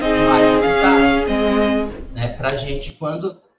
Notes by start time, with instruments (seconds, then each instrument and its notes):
0.00 cello C4, viola D#4, violin G#4 D#5
0.61 viola C#4, cello C#4, violin F5
1.26 cello G#3, viola C4, violin D#5